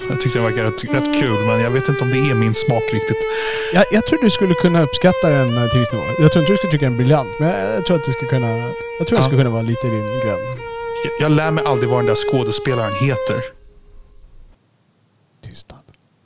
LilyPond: \new Staff \with { instrumentName = "violin" } { \time 4/4 \tempo 4 = 142 fis'2 d'4 b'4 | g'2 a'2~ | a'4 b'2. | c''4 d''4 c''2 |
ais'1~ | ais'2. c''4~ | c''4 ais'2 gis'4~ | gis'2 cis''4 c''4 | }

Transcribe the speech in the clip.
Jag tyckte den verkar rätt, rätt kul, men jag vet inte om det är min smak riktigt. Jag, jag tror du skulle kunna uppskatta den eh, till viss nivå. Jag tror inte du skulle tycka den är briljant, men jag, jag tror att det skulle kunna, jag tror Ja. skulle kunna vara lite i din gräns. Jag, jag lär mig aldrig vad den där skådespelaren heter. Tystnad.